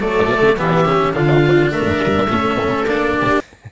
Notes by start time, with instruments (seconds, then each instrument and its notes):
0.00 double bass F#3, cello A3, viola A4, oboe D5
0.56 double bass E3, cello B3, viola G4, oboe E5
0.85 cello C#4
1.13 double bass D3, cello D4, viola F4, oboe F5
1.71 double bass A3, viola A#4, oboe E5
2.02 double bass G3
2.26 double bass A3, cello C#4, viola A4
2.86 double bass A#3, cello D4, oboe D5
3.17 viola G4